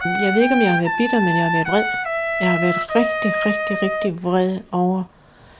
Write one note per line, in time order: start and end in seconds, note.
0.00 0.40 F#5
0.40 0.81 G5
0.84 1.65 A5
1.65 2.05 F#5
2.05 2.88 E5
2.88 4.12 D#5